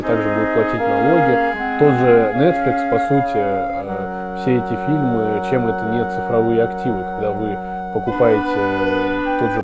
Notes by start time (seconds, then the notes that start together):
0.00 C4 D#4 G#4 D#5
0.77 A#3 C#4 F5
1.53 G#3 C4 F#5
2.31 C#4 F5
3.07 C#3
3.82 F#3 A#4 F#5
8.06 B3 D4 B4
9.24 G5